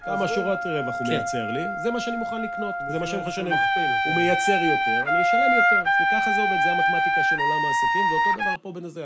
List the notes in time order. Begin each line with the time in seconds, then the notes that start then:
0.00 F5
3.50 G5
5.05 F5
5.84 G5
7.38 A#5
8.38 G#5